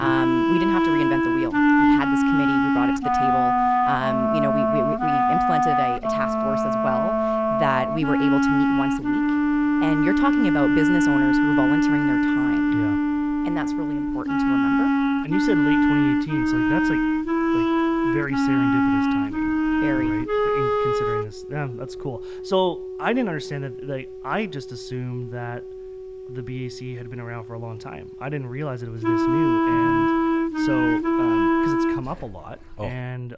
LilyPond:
\new Staff \with { instrumentName = "clarinet" } { \time 4/4 \tempo 4 = 60 e'4. d'8 cis'4 b4 | a4 b4 a2 | cis'4 d'2.~ | d'2~ d'16 cis'4 d'8.~ |
d'16 dis'4 e'4 cis'4 dis'8.~ | dis'16 gis'4 fis'2~ fis'8.~ | fis'1~ | fis'4 e'4. dis'8 e'4 | }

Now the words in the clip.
Um, we didn't have to reinvent the wheel. We had this committee, we brought it to the table. Um, you know, we, we, we- we implemented a, a task force as well that we were able to meet once a week. And you're talking about business owners who are volunteering their time. Yeah. And that's really important to remember. And you said late 2018, so like that's like like very serendipitous timing. Very. right for in considering this. Yeah, that's cool. So I didn't understand that. Like I just assumed that the BAC had been around for a long time. I didn't realize that it was this new, Mm-hmm. So because it's come up a lot, Oh. and